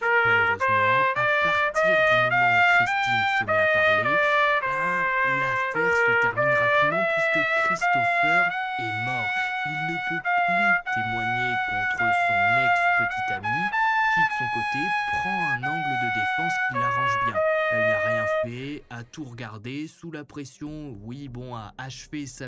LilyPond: \new Staff \with { instrumentName = "trumpet" } { \time 4/4 \tempo 4 = 104 ais'4 c''4 d''4 dis''4 | f''4 g''4 dis''4 d''4 | c''2 ais'4 d''4 | e''4. f''4~ f''16 fis''4~ fis''16~ |
fis''4.~ fis''16 f''4 fis''4~ fis''16~ | fis''8. f''2 fis''8 gis''8 a''16~ | a''8. gis''2~ gis''16 fis''4~ | fis''4 cis''4 dis''2 | }